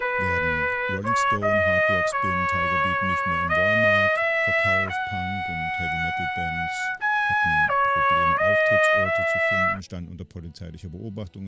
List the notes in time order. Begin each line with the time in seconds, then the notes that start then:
0.00 B4
1.04 C#5
1.42 D#5
2.12 C#5
3.49 D#5
4.16 E5
4.89 F#5
7.00 G#5
7.68 C#5
8.37 D#5
9.05 E5